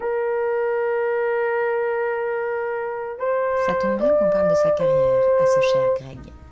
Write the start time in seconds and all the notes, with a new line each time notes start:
0.00 A#4
3.18 C5
4.00 D5
4.79 C5